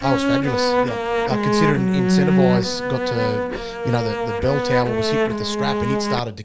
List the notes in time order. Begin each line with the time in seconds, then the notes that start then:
0.01 C#4
0.44 B3
0.87 A#3
1.30 G#3
1.75 F#3
2.62 B3
3.55 A#3
4.42 B3
4.86 A3
5.30 G#3